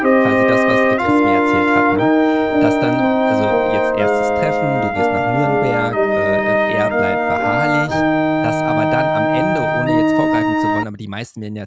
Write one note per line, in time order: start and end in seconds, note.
0.00 1.00 C4
0.00 0.98 G4
0.00 0.99 C5
0.00 0.98 D#5
0.98 1.96 F4
0.98 2.99 A#4
0.98 1.96 F5
1.05 1.97 D4
1.97 2.46 D#4
1.97 4.93 D#4
1.97 3.94 G5
2.51 2.97 D4
2.97 3.46 C4
2.97 4.94 C5
3.49 3.97 A#3
3.97 4.95 G#3
3.97 5.91 F5
4.93 5.45 A#3
4.93 5.91 D4
4.93 10.83 A#4
5.45 5.93 G#3
5.91 6.91 G3
5.91 7.39 D#4
5.91 6.90 D#5
6.90 7.89 A#3
6.90 7.89 F5
7.41 7.87 D4
7.87 9.84 D#3
7.87 10.82 D#4
7.87 9.86 G5
9.84 10.83 D#4
9.84 10.83 A#5